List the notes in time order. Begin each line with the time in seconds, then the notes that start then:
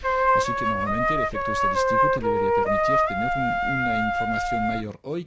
0.03 C5
0.43 C#5
0.85 D#5
1.33 C#5
1.74 C5
2.22 A#4
2.65 D#5
3.06 F5